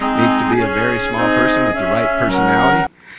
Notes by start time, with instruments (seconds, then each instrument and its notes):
0.00 bassoon G#3, clarinet C4, oboe D#4, flute G#4
0.55 clarinet C#4, bassoon C#4, oboe G#4
1.14 bassoon C4, clarinet D#4, flute D#5
1.72 clarinet C#4, bassoon C#4, flute E5
2.26 bassoon F#3, oboe A#4, flute F#5